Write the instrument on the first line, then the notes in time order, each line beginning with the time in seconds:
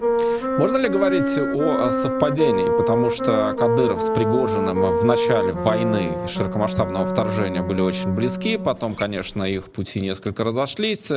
bassoon
0.00 A#3
0.39 C4
0.82 C#4
1.58 C4
2.37 A#3
3.17 C4
3.56 A#3
3.94 A3
4.73 A#3
5.52 F3
6.34 F#3